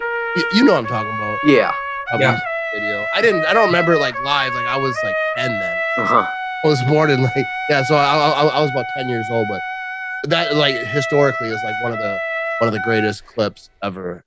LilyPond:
\new Staff \with { instrumentName = "trumpet" } { \time 4/4 \tempo 4 = 146 ais'2 cis''2~ | cis''4 fis''4 e''2 | dis''4 e''8 dis''8 cis''2 | dis''4 e''2 fis''4~ |
fis''1~ | fis''1~ | fis''4 e''2. | fis''4 e''2 fis''4 | }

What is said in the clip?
You, you know what I'm talking about. yeah. Probably Yeah. video. I didn't. I don't remember like live. Like I was like ten then. Uh-huh. I was born in like yeah. So I, I I was about ten years old, but that like historically is like one of the one of the greatest clips ever.